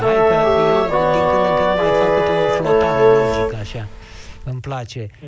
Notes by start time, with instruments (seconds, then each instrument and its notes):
0.00 bassoon A3, trombone A4, viola C#5, clarinet E5
0.43 trombone G4
0.88 bassoon B3, trombone F#4, clarinet D5
1.76 bassoon E3, trombone G#4, viola B4
2.62 bassoon A3, trombone E4, viola A4, clarinet C#5